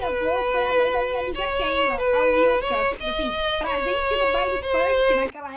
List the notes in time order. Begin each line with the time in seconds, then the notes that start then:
0.00 B4
1.35 C#5
1.98 B4
2.61 C#5
3.00 D#5
3.65 C#5
4.62 C5